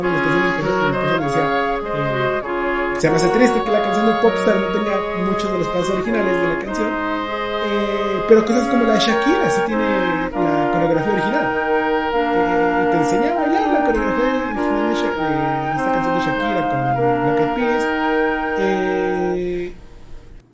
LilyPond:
<<
  \new Staff \with { instrumentName = "flute" } { \time 4/4 \tempo 4 = 99 cis''4. dis''8 f''4 dis''4 | cis''4 fis''4 f''4 dis''4~ | dis''2 cis''4 dis''4~ | dis''2 f''4 g''4 |
gis''4 f''4 g''2 | f''2 g''4 gis''4~ | gis''4 g''2 f''4~ | f''4 g''2. | }
  \new Staff \with { instrumentName = "oboe" } { \time 4/4 gis'4 ais'8 c''8 cis''4 c''4 | gis'4 cis''2.~ | cis''4 c''4 gis'4 c''4~ | c''2 cis''2 |
c''4 ais'2.~ | ais'2. c''4 | ais'2 c''2 | ais'1 | }
  \new Staff \with { instrumentName = "clarinet" } { \time 4/4 f'4 fis'4 gis'4. fis'8 | f'4 fis'4 gis'4 ais'4 | gis'4. fis'8 f'4 dis'4 | gis'2. ais'4 |
dis'4 f'4 dis'2 | d'2 dis'2 | f'4 dis'2. | d'4 dis'2. | }
  \new Staff \with { instrumentName = "bassoon" } { \time 4/4 cis'4 fis4 cis4 gis4 | cis4 ais4 gis4 fis4 | gis2 cis4 gis4~ | gis2 cis'4 ais4 |
c'4 d'4 dis'4 dis4 | ais2 dis'8 d'8 c'4 | d'4 dis'4 c'4 gis4 | ais4 dis2. | }
>>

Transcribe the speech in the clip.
una de las canciones y por eso, y por eso les decía, eh, se me hace triste que la canción de Popstar no tenga muchos de los pasos originales de la canción, eh, pero cosas como la de Shakira sí tiene la coreografía original. Eh, y te enseña a bailar la coreografía original de, de- esta canción de Shakira con Black Eyed Peas. Eh,